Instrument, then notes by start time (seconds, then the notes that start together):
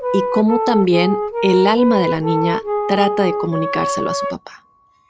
saxophone
0.00 B4
0.42 A4
0.87 G#4
1.30 A#4
1.74 B4
2.20 A4
2.61 G#4
3.49 C#5